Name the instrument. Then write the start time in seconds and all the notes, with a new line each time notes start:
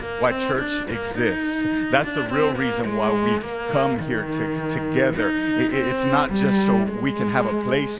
cello
0.00 A#3
0.28 C4
0.58 D4
0.90 A#3
1.14 D#4
2.03 D4
2.29 C4
2.55 A#3
2.85 G#3
3.41 A#3
3.99 D#3
5.15 D#4
5.71 C4
6.29 G3
6.86 G#3